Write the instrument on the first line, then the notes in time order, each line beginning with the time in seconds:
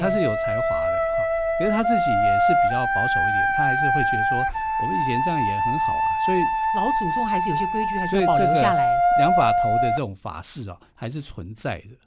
flute
0.00 E5
1.81 F5
2.68 G5
4.53 A5
8.19 F5